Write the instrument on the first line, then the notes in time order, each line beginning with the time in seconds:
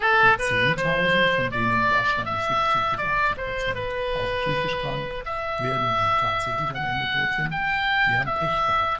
oboe
0.00 A4
0.39 B4
0.76 C5
1.51 D5
2.25 E5
2.97 D5
3.37 C5
3.75 B4
5.25 E5
6.73 F#5
7.51 G5
8.26 E5